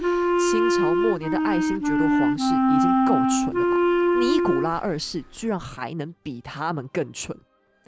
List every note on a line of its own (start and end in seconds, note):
0.00 1.18 F4
1.18 1.77 D#4
1.80 2.36 D4
2.36 3.51 C4
3.51 4.69 F4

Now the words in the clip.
清朝末年的爱新觉罗皇室已经够蠢了吧？尼古拉二世居然还能比他们更蠢。”